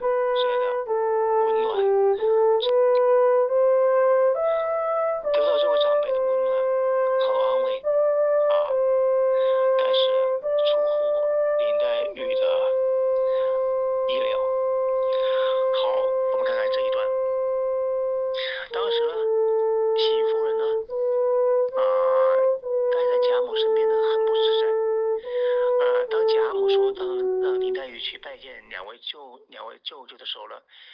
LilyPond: \new Staff \with { instrumentName = "horn" } { \time 4/4 \tempo 4 = 69 b'4 a'4 g'8 a'8 b'4 | c''4 e''4 d''4 c''4~ | c''4 d''4 c''2 | d''2 c''2~ |
c''1~ | c''4. ais'8 a'2 | b'4 c''4 b'4 a'4~ | a'4 b'4 a'8 g'8 fis'4 | }